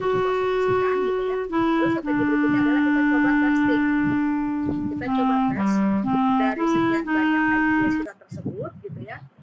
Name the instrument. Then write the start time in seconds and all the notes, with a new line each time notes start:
clarinet
0.00 F#4
1.49 E4
2.02 D4
5.04 C4
5.54 G3
6.03 C4
6.55 E4
7.03 D#4